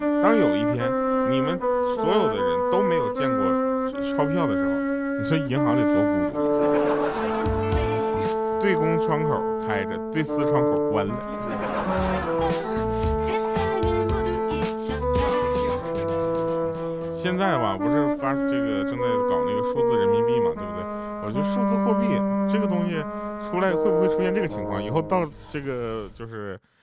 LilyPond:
\new Staff \with { instrumentName = "bassoon" } { \time 4/4 \tempo 4 = 76 d'4 c'4 b8 a8 b4 | c'4 cis'2 d'4 | d4 a2.~ | a4 d4 gis4 fis8 e8 |
a2. b4 | e2 e'8 d'8 cis'4 | b4 ais4 gis4 g4~ | g4 gis4 dis4 gis,4 | }